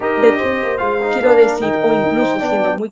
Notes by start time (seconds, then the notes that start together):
0.00 D#4 G4 A#4 D#5
0.19 D4
0.37 C4 C5
0.63 A#3
0.77 G#3 F4 F5
1.02 D#4
1.21 A#3 D4 A#4
1.60 D#3 D#4 G5
2.02 D#4
2.18 C5
2.38 B3 D4 D5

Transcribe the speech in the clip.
de, quiero decir, o incluso siendo muy